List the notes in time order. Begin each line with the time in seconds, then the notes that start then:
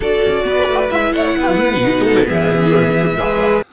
0.00 D4 F#4 A4 D5
0.22 C#4
0.45 B3 B4
0.66 A3
0.90 G#3 E4 E5
1.12 A3 C#5 F#5
1.37 B3 B4
1.82 B2 D#4
2.04 A4
2.25 E3 B3 G#4 E5
3.18 G#3 G#4 B4